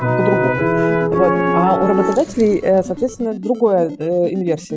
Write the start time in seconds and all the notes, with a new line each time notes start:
0.00 B2 D#4 F#4 B4
0.55 E3 E4 G#4
1.10 F3 C#4 C#5
1.65 F#3 F#4 A4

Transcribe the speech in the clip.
по-другому. Вот. А у работодателей, э, соответственно, другая э, инверсия.